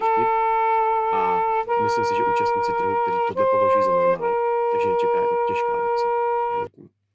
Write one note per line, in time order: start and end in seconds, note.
0.00 1.66 A4
1.66 3.33 A#4
3.34 4.17 C5
4.18 6.67 A#4